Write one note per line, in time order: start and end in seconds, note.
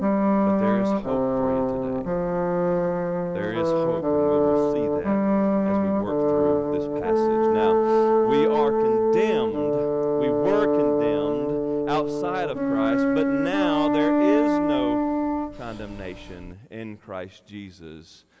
0.00 1.00 G3
1.03 2.03 C3
2.05 3.52 F3
3.52 4.00 E3
4.00 5.00 D3
5.03 6.03 G3
6.05 7.02 D3
7.02 9.51 A3
9.51 12.51 D3
12.53 13.50 C#4
13.50 15.50 D4